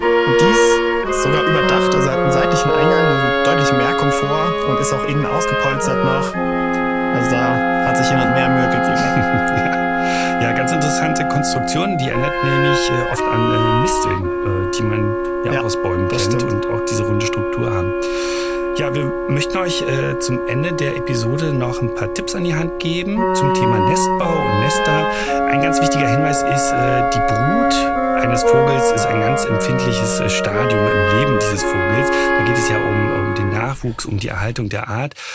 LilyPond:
<<
  \new Staff \with { instrumentName = "flute" } { \time 4/4 \tempo 4 = 57 cis''4 dis''4 f''2 | dis''2. f''4~ | f''2.~ f''8 gis''8~ | gis''8 ais''4 gis''2~ gis''8~ |
gis''1~ | gis''2 ais''4 gis''4 | f''1 | dis''2 cis''2 | }
  \new Staff \with { instrumentName = "oboe" } { \time 4/4 ais'4 c''4 cis''2~ | cis''4 c''8 ais'8 gis'2~ | gis'2.~ gis'8 c''8~ | c''8 dis''4 cis''2~ cis''8~ |
cis''1~ | cis''2. c''4 | cis''1~ | cis''4 c''4 gis'2 | }
  \new Staff \with { instrumentName = "clarinet" } { \time 4/4 f'4 fis'4 gis'2~ | gis'2 c'2~ | c'2.~ c'8 f'8~ | f'8 fis'4 f'2~ f'8~ |
f'1~ | f'2 fis'4 gis'4~ | gis'2. ais'4~ | ais'4 gis'4 f'2 | }
  \new Staff \with { instrumentName = "bassoon" } { \time 4/4 ais4 gis8 fis8 f8 dis8 cis4 | gis4. fis8 f2~ | f2.~ f8 f'8~ | f'8 dis'4 cis'2~ cis'8~ |
cis'1~ | cis'2 fis4. gis8 | cis'4 cis4 cis'8 c'8 ais8 gis8 | fis4 gis4 cis2 | }
>>